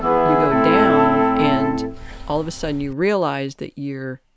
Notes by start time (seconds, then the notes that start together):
0.00 E3 B3 E4 G#4
0.49 A2 C4 A4